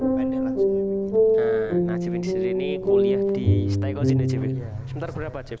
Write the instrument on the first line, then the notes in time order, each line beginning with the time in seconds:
tuba
0.00 C4
0.55 G3
1.11 A3
1.70 F3
2.25 F#3
2.85 G3
3.44 G2
4.00 C3